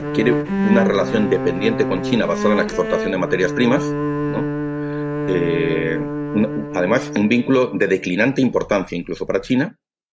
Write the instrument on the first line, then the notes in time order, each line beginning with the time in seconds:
cello
0.00 D3
0.48 G3
0.89 C3
2.22 G#3
2.71 A3
3.14 D3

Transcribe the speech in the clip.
quiere una relación dependiente con China basada en la exportación de materias primas, ¿no? Eh, además, un vínculo de declinante importancia incluso para China,